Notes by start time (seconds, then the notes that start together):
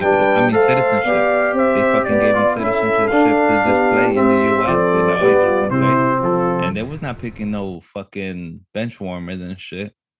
0.00 G3 D4 B4 G5
0.51 A3 A4 C5 F5
1.04 B3 G4 D5
1.52 C4 C5 E5
2.04 B3 D5
2.33 F4
2.58 C#4 E4 A4 E5
3.07 D4 F5
3.62 B3 G4
4.14 C4 E5
4.66 F3 A4 D5
5.19 G3 B3 G4
5.42 F4
5.69 C3 C4 E4 C5
6.18 F3 F4 A4